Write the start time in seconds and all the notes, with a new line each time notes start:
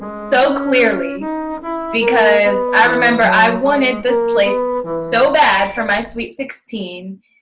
0.00 G#3
0.41 C#4
1.20 D#4
1.62 E4
1.99 A#3
2.42 B3
2.83 E3
3.22 F#3
3.62 G#3
4.07 A#3
4.42 B3
4.83 E3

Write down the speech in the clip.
so clearly because I remember I wanted this place so bad for my sweet 16.